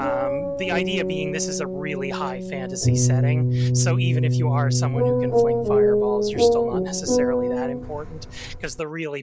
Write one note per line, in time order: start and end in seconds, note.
0.00 0.69 C#4
0.69 2.81 F#3
2.84 4.95 B2
4.95 5.30 B3
5.31 5.63 A#3
5.63 6.34 G#3
6.37 6.71 A#3
6.71 7.07 F#3
7.07 7.78 B3